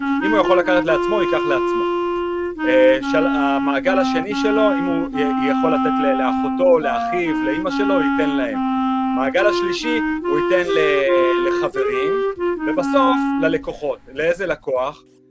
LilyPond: \new Staff \with { instrumentName = "clarinet" } { \time 4/4 \tempo 4 = 141 cis'8 dis'8 f'8 dis'8 f'2~ | f'2 dis'4 cis'4~ | cis'4 c'4 cis'2 | c'1 |
ais4 dis'4 cis'2 | c'2 f'4 dis'4 | f'4 g'4 f'4. g'16 gis'16 | g'4 f'8 dis'8 cis'2 | }